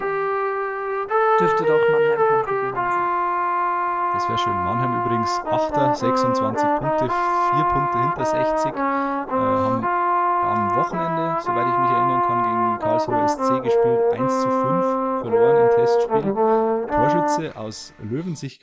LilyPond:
\new Staff \with { instrumentName = "trombone" } { \time 4/4 \tempo 4 = 110 g'2 a'4 ais'4 | a'8 g'8 f'2.~ | f'2 dis'8 d'8 c'4 | d'8 dis'8 f'2 dis'4 |
cis'4 c'4 f'2 | e'4 f'2~ f'8 dis'8 | d'8 c'8 ais4 c'2 | ais4. a16 g16 a4 d'4 | }